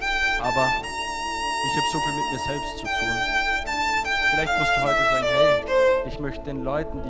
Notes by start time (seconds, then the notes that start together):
0.00 G5
0.44 A5
0.83 A#5
2.84 G5
3.66 A5
4.04 G5
4.46 F5
4.85 E5
5.22 D5
5.67 C5